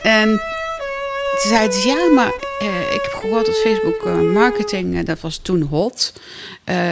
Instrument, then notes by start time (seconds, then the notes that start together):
violin
0.00 E5
0.79 C#5
1.58 B4
2.39 C#5
3.21 A4
4.00 G#4